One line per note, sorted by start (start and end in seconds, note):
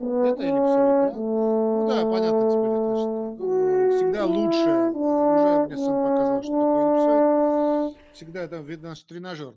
0.00 0.36 B3
0.36 1.12 C#4
1.13 3.39 A3
3.39 4.15 F#4
4.19 4.93 E4
4.93 5.69 D4
5.70 6.42 C#4
6.42 7.94 D4